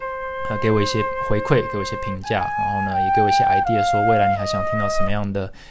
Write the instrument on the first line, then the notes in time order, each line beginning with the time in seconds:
flute
0.00 C5
2.23 G#5
2.93 G5
3.64 F5
4.36 D#5